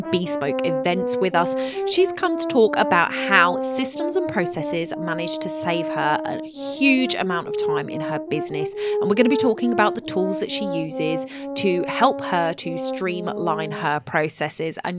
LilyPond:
\new Staff \with { instrumentName = "horn" } { \time 4/4 \tempo 4 = 138 e'8 d'8 c'4 b4 c'4 | g'8 f'8 e'4 d'4 c'4~ | c'4 d'8 dis'8 f'8 d'8 dis'4~ | dis'2. cis'8 dis'8 |
f'8 fis'8 gis'4 dis'4 f'8 g'8 | gis'4 a'4 f'4 dis'4 | cis'4 c'4 cis'2~ | cis'4 c'4 gis2 | }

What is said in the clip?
Bespoke Events with us. She's come to talk about how systems and processes managed to save her a huge amount of time in her business. And we're going to be talking about the tools that she uses to help her to streamline her processes. And